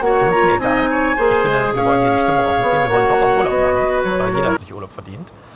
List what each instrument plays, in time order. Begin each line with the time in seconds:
0.00 bassoon A#3, clarinet F#4, oboe C#5, flute F#5
0.30 clarinet F4, flute A#5
0.58 bassoon C4, clarinet D#4, oboe D#5, flute G#5
0.90 oboe C#5
1.16 bassoon A#3, clarinet G#4, oboe C5
1.45 bassoon G#3
1.75 bassoon C#4, oboe C#5, flute F5
2.62 bassoon B3
2.87 bassoon A#3, clarinet F#4, flute F#5
3.44 bassoon B3, flute D#5
3.74 oboe B4
4.03 bassoon F#3, flute C#5
4.33 oboe A#4
4.44 clarinet E4